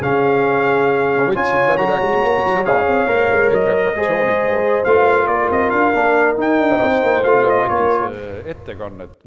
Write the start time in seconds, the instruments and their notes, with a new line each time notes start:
0.00 tuba C#3, trombone C#4, horn G#4, trumpet F5
1.32 tuba C#4, trombone F4, horn C#5, trumpet G#5
1.76 tuba F#3, trombone F#4, trumpet A#5
2.01 tuba G#3
2.23 tuba A#3
2.46 tuba F#3
2.65 tuba C#4, trombone G#4, trumpet F5
2.87 tuba C4
3.06 tuba A#3, trombone A#4
3.31 tuba G#3
3.52 tuba F#3, trumpet D#5
3.94 tuba G#3, trombone G#4, horn C5
4.84 tuba A3, trombone F4, trumpet F5
5.27 tuba A#3, horn A#4, trumpet D5
5.49 tuba C4, trumpet D#5
5.70 tuba D4, trumpet F5
5.93 tuba A#3, trombone D4
6.36 trombone D#4, tuba D#4, trumpet G5
6.58 tuba D4
6.79 tuba C4, horn C5
7.02 tuba A#3
7.23 tuba A3, trombone F4, trumpet F5
7.48 trumpet D#5
7.68 tuba A#3, horn A#4, trumpet C#5